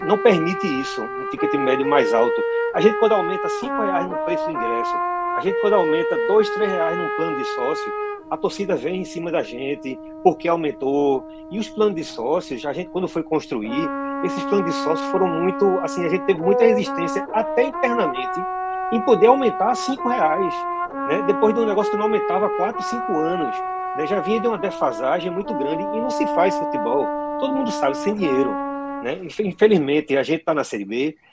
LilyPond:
\new Staff \with { instrumentName = "trombone" } { \time 4/4 \tempo 4 = 66 g'4. gis'8 ais'4 gis'4 | cis'8 dis'8 f'4 ais'4 gis'4~ | gis'4 dis'2.~ | dis'2. cis'4~ |
cis'2 b8 cis'8 dis'8 f'8 | fis'2 f'4 cis'4 | gis'4 fis'2 e'4 | d'2. cis'4 | }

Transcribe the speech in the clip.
não permite isso, um ticket médio mais alto. A gente, quando aumenta 5 reais no preço do ingresso, a gente, quando aumenta 2, 3 reais num plano de sócio, a torcida vem em cima da gente, porque aumentou. E os planos de sócios, a gente, quando foi construir, esses planos de sócio foram muito, assim, a gente teve muita resistência até internamente em poder aumentar a cinco reais, né? Depois de um negócio que não aumentava há quatro, cinco anos, né? Já vinha de uma defasagem muito grande e não se faz futebol. Todo mundo sabe, sem dinheiro, né? Infelizmente, a gente está na Série B,